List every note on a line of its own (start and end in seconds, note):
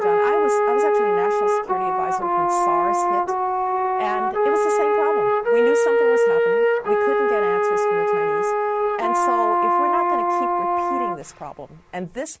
0.00 1.64 G#4
1.68 2.21 F#4
2.21 3.26 F4
3.26 4.34 F#4
4.34 5.43 G#4
5.44 6.81 A#4
6.85 9.01 G#4
9.01 11.19 F4